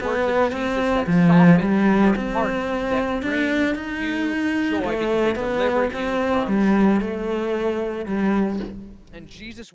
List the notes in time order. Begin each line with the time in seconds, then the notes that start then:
0.00 B3
0.52 C4
1.06 F3
1.60 G3
2.15 C4
3.22 D4
3.74 D#4
4.84 A3
5.35 B3
5.93 C4
6.46 G3
7.00 A3
8.05 G3